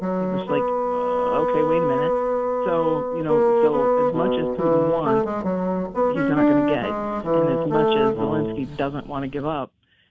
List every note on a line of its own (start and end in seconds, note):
0.00 0.44 F#3
0.46 3.23 B3
3.27 3.71 A#3
3.71 4.11 B3
4.11 4.55 B2
4.57 5.01 E3
5.03 5.24 A3
5.24 5.43 G#3
5.43 5.87 F#3
5.94 6.13 B3
6.13 6.34 C#4
6.34 6.78 D4
6.80 7.23 G#3
7.23 7.67 E3
7.69 8.13 A3
8.13 8.58 A2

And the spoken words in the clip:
You know, it's like, uh, okay, wait a minute. So, you know, so as much as Putin wants, he's not going to get, and as much as Zelensky doesn't want to give up,